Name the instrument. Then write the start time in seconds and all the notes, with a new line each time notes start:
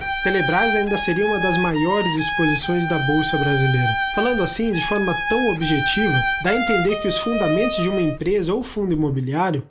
violin
0.00 G5
0.86 G#5
1.74 A#5
2.18 G#5
2.61 G5
4.72 G#5
5.60 G5
6.44 F5
6.88 D#5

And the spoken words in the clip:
Telebrás ainda seria uma das maiores exposições da bolsa brasileira. Falando assim, de forma tão objetiva, dá a entender que os fundamentos de uma empresa ou fundo imobiliário,